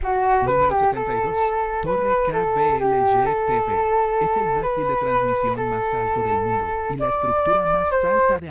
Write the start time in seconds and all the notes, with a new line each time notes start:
0.02 F#4
0.47 B4
0.70 G4
0.95 A4
1.85 B4
2.32 A4
2.79 G4
3.25 A4
4.62 B4
5.56 A4
6.99 D5
7.91 C5